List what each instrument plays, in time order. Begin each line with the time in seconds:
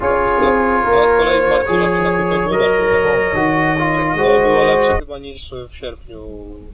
0.00 tuba C#4, trombone F4, horn G#4, trumpet C#5
0.43 tuba C4
0.83 tuba A#3, horn A#4
1.25 horn C5
1.65 tuba F3, trombone G#4, horn C#5
2.48 tuba F#3, trombone A#4, trumpet D#5
3.32 tuba D#3, trombone F#4
3.78 trombone F4
4.14 tuba G#3, trombone F#4, horn C5